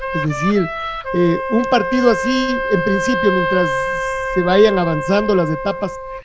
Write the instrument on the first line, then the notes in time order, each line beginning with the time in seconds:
oboe
0.00 C5
0.29 D5
0.53 E5
1.04 C5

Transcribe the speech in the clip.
Es decir, eh, un partido así, en principio, mientras se vayan avanzando las etapas,